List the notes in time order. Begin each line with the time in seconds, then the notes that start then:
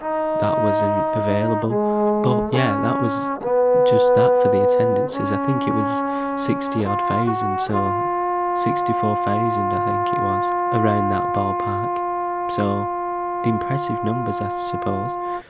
0.00 D#4
1.67 G#3
2.54 C#4
3.42 B3
5.12 C#4
6.84 F4
7.26 F#4
7.71 F4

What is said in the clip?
that wasn't available. But yeah, that was just that for the attendances. I think it was sixty odd thousand, so sixty four thousand, I think it was around that ballpark. So impressive numbers, I suppose.